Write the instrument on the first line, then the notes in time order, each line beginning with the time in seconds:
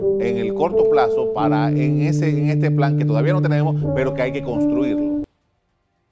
tuba
0.00 G3
0.71 A3
1.37 D3
3.83 C#4
4.53 D4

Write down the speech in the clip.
en el corto plazo para en, ese, en este plan que todavía no tenemos, pero que hay que construirlo?